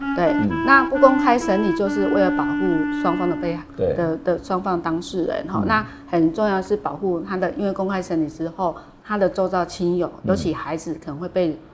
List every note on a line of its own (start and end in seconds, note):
0.00 0.19 C#4
0.23 0.46 D4
0.47 0.91 E4
0.91 1.36 D4
1.37 1.82 E4
1.83 3.62 D4
3.62 9.03 C#4